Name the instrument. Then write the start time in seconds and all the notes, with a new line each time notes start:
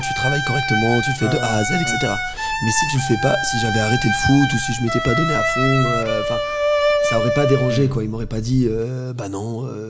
violin
0.00 G5
1.17 F#5
2.36 A5
2.97 G5
4.87 E5
6.06 D5